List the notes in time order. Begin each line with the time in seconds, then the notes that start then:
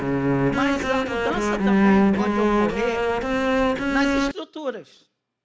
0.00 C#3
0.53 C#4
0.82 C4
1.06 A#3
1.33 G#3
1.59 G3
2.16 G#3
2.69 A#3
3.21 C4
3.78 C#4